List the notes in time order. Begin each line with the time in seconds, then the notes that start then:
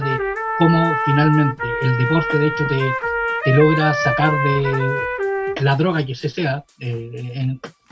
0.00 A4
0.18 G4
0.35 A4
1.59 A#4
2.79 C5
3.01 A#4
3.41 D#5
3.60 C5
3.79 D5
4.20 C5
4.63 B4
4.72 A4
4.79 B4
5.18 G4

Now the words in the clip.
de cómo finalmente el deporte, de hecho, te, te logra sacar de la droga que se sea, eh,